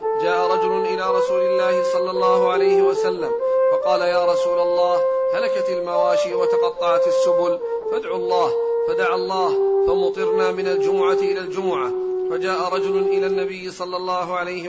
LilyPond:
\new Staff \with { instrumentName = "horn" } { \time 4/4 \tempo 4 = 142 a'2~ a'8 b'8 c''4~ | c''4 b'4 g'4 a'8 ais'8 | c''4 d''8 c''2~ c''8~ | c''2 d''4 ais'4 |
c''2 ais'8 a'8 ais'4~ | ais'2 g'2 | a'4 g'2 fis'4~ | fis'2 g'2 | }